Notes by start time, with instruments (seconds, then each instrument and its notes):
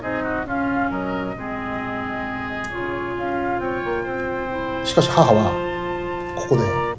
0.00 bassoon C4, clarinet D#4, oboe G#4, flute D#5
0.23 oboe F#4
0.45 bassoon C#4, clarinet C#4, oboe F4, flute F5
0.89 bassoon F#3, oboe A#4, flute D#5
1.36 bassoon G#3, clarinet C4, oboe G#4
2.69 bassoon C#3, clarinet F4, flute C#5
3.16 bassoon C#4, flute F5
3.58 bassoon C4, oboe C#5, flute G5
3.84 bassoon A#3
4.03 bassoon C4, oboe C5
4.49 clarinet E4
4.94 bassoon F3, clarinet F4, flute A5
6.49 bassoon A#3, oboe D5, flute A#5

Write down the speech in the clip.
しかし母はここで